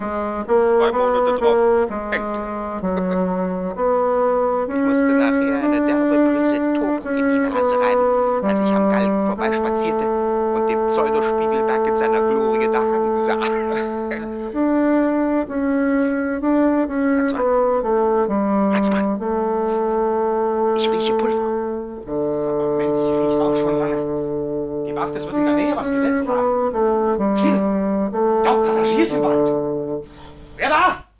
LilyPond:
\new Staff \with { instrumentName = "bassoon" } { \time 4/4 \tempo 4 = 64 gis8 ais8 b8 ais8 gis4 fis4 | b4 cis'4 d'4. cis'8 | b4 g4 a2~ | a2.~ a8 d'8~ |
d'8 cis'4 d'8 cis'8 b8 a8 g8~ | g8 a2. d8~ | d2. d'8 cis'8 | b8 a8 g4 a4 d4 | }